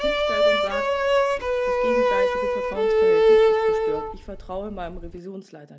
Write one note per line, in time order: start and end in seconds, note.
0.00 0.69 D5
0.70 1.39 C#5
1.40 2.74 B4
2.74 4.12 A4